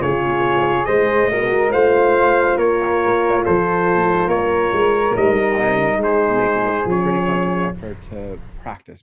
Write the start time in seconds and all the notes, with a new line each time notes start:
0.00 C#3 F4 G#4 C#5
0.85 G#3 G#4 C5 D#5
1.31 F#4 A#4
1.71 A3 F4 C5 F5
2.57 A#3 A#4 C#5
3.44 F3 A4 C5
4.27 A#3 A#4 C#5
4.72 G#3
5.13 G3 D#4 D#5
5.97 G#3 G#4 C5
6.85 F3 C#4 C#5